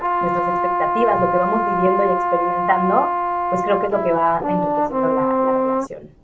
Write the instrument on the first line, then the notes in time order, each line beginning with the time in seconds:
trombone
0.00 F4
3.91 E4
4.42 D4
4.90 C4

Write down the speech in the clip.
nuestras expectativas, lo que vamos viviendo y experimentando, pues creo que es lo que va enriqueciendo la, la relación.